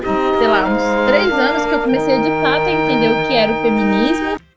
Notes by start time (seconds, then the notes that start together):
0.00 C4 D#4 G4 D#5
0.34 A#3
0.63 G#3 C5 F5
1.25 A#3 D4 A#4
1.88 D#3 D#4 G5
3.77 D#4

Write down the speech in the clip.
sei lá, uns três anos que eu comecei de fato a entender o que era o feminismo